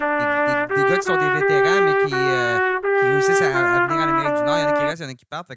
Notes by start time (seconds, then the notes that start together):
0.00 D4
0.69 G4
1.05 F#4
1.39 G4
2.11 F#4
2.83 G4
3.53 F4
3.89 E4
4.24 D4